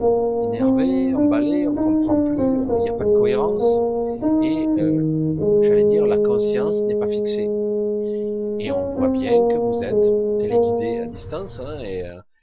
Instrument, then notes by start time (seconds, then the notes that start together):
tuba
0.00 A#3
0.59 C4
1.15 D4
1.76 D#4
2.07 D4
2.37 C4
2.69 A#3
2.99 G#3
3.59 A#3
4.21 D#4
4.76 D#3
5.40 G#3
8.66 C#4
8.96 C4
9.26 A#3
9.89 G#3
10.49 A#3